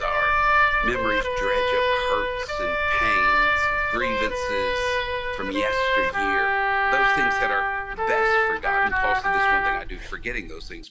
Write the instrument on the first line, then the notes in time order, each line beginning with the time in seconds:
oboe
0.00 D5
0.93 C5
1.23 B4
2.47 D5
3.99 C5
4.30 B4
5.54 C5
6.13 G4
7.97 A4
8.63 G4
8.90 F#4
9.23 G4